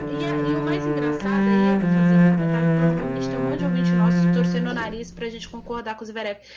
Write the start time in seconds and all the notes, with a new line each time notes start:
0.00 D3
1.21 G3
1.82 F3
2.38 E3
3.01 C3
3.57 F3